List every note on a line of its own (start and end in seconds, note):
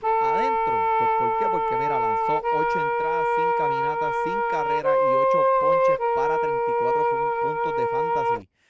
0.02 2.42 A4
2.42 4.82 A#4
4.82 5.97 C5
5.97 8.37 A#4